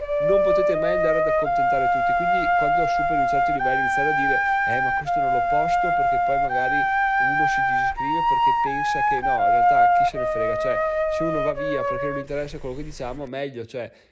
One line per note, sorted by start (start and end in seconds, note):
0.00 0.72 D5
0.72 1.44 D#5
1.44 3.58 F5
3.58 5.02 G5
5.05 6.48 F5
6.48 7.93 G5
7.96 8.65 A#5
8.65 9.19 G#5
9.21 9.37 G5
9.37 10.10 F5
10.13 11.54 D#5
11.54 12.26 C#5